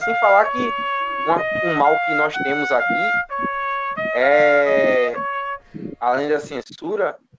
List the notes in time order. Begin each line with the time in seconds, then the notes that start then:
0.00 F5
0.42 C#5
1.36 D#5
1.83 F5
2.32 F#5
2.78 F5
3.29 C#5
3.96 D#5
4.21 F5
4.65 D#5
5.14 C#5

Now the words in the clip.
Sem falar que uma, um mal que nós temos aqui é, além da censura,